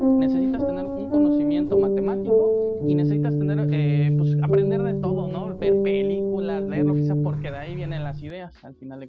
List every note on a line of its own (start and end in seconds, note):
0.00 0.56 C4
0.58 1.10 C#4
1.10 1.66 D4
1.70 2.26 G3
2.26 2.80 A3
2.80 4.48 D3
4.48 5.03 G3
5.03 5.59 F#3
5.62 6.73 G3
6.73 7.29 D3